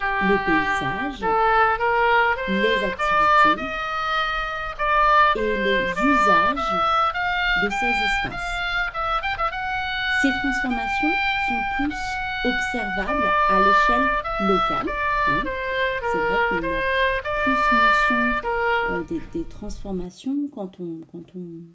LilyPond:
\new Staff \with { instrumentName = "oboe" } { \time 4/4 \tempo 4 = 101 g'2 a'4 ais'4 | c''4 d''4 dis''2 | d''4 c''4 d''4 e''4 | f''4 g''4 f''4 e''8 g''16 e''16 |
fis''2 g''2 | fis''2 d''2 | e''4 d''4 c''4 ais'4 | c''4 d''2 ais'4 | }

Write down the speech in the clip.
le paysage, les activités et les usages de ces espaces. Ces transformations sont plus observables à l'échelle locale. Hein. C'est vrai qu'on a plus notion euh, des, transformations quand on, quand, on,